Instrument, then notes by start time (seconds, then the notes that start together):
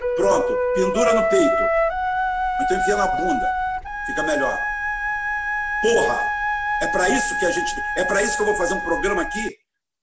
flute
0.00 B4
0.94 E5
1.89 F#5
3.84 G#5